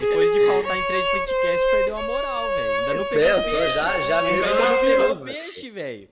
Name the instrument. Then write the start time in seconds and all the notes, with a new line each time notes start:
violin
0.00 G#4
0.64 C#5
1.26 C5
1.96 C#5
3.21 D#5
3.86 C#5
4.48 C5